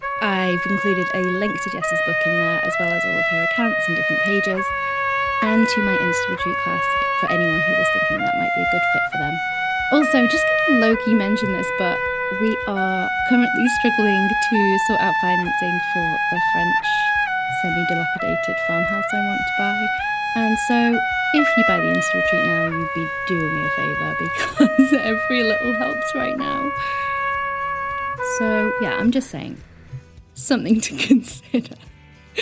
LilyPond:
\new Staff \with { instrumentName = "trumpet" } { \time 4/4 \tempo 4 = 66 cis''2 dis''4 e''4 | dis''4 cis''4 b'4 cis''4 | dis''4 f''4 fis''4 dis''4 | b'2 fis''4 gis''4 |
a''4 gis''4 a''8 gis''8 fis''4 | e''4 fis''4 gis''4 fis''8 e''8 | dis''4 cis''2 dis''4~ | dis''4 cis''2 b'4 | }